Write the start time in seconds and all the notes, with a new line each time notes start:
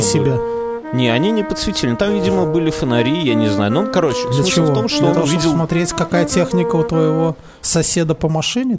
0.00 A#3
0.81 D#4
2.05 D#3
2.85 D#4
3.25 D4
3.68 C4
4.06 B3
4.48 C4
4.89 D4
5.26 E4
5.69 F4
5.89 E4
6.11 D4
6.30 C4
6.49 A#3
6.90 C4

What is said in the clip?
себя? Были. Не, они не подсветили. Там, видимо, были фонари, я не знаю. Он, короче, Для чего? в том, что Для он того, увидел... смотреть, какая техника у твоего соседа по машине